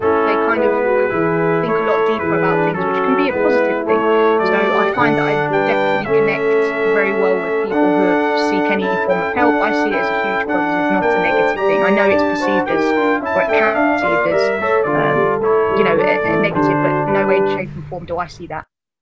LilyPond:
<<
  \new Staff \with { instrumentName = "trumpet" } { \time 4/4 \tempo 4 = 109 a'4 b'2 cis''4 | b'4 a'4 b'4 cis''4 | d''4 fis''4 g''4 e''4~ | e''2 fis''2 |
a''8 g''8 fis''4 g''4 fis''4 | g''4 ais''4 a''4 g''4 | a''8 g''8 f''4 e''4 d''4 | cis''4 d''4 c''4 b'4 | }
  \new Staff \with { instrumentName = "horn" } { \time 4/4 e'4. fis'8 gis'4 a'4 | gis'4 fis'4 e'2 | fis'8 g'8 a'4 b'4 a'4~ | a'1~ |
a'1 | ais'8 c''8 d''4. c''8 ais'4 | e''4. d''4 cis''8 a'4~ | a'2 g'8 fis'8 g'4 | }
  \new Staff \with { instrumentName = "trombone" } { \time 4/4 cis'4 b4 e'2~ | e'8 d'8 cis'4 b4 a4~ | a4 d'2 cis'4~ | cis'2 d'2 |
e'4 d'4 e'4 d'4~ | d'4 g'4. fis'8 g'8 f'8 | e'8 d'16 cis'16 d'8 f'8 ais'8 a'8 f'4 | e'4 d'8 a8 d'2 | }
  \new Staff \with { instrumentName = "tuba" } { \time 4/4 a4 gis4 e4 a4 | e4 fis4 gis4 a4 | fis4 d4 g4 a4~ | a2 d'2 |
cis'4 d'4 cis'4 d'4 | ais8 a8 g4 d'4 dis'8 d'8 | cis'8 a8 d'8 ais8 g8 a8 d8 g8 | a8 g8 fis8 e8 d4 g4 | }
>>